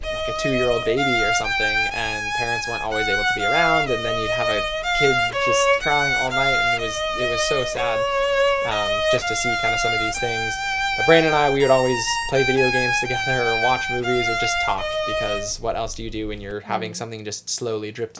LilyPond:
\new Staff \with { instrumentName = "violin" } { \time 4/4 \tempo 4 = 124 dis''2 f''4 g''4 | gis''2 fis''4 f''4 | dis''2 f''4 cis''4 | fis''4 f''4 dis''2 |
cis''2 dis''4 f''4~ | f''4 g''2. | ais''4. g''8 gis''4 g''4~ | g''4 f''4. dis''4. | }